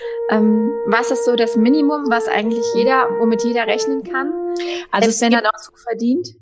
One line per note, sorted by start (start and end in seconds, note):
0.00 2.02 A#4
2.02 2.42 A4
2.42 3.62 A#4
3.62 4.03 A4
4.05 4.86 F4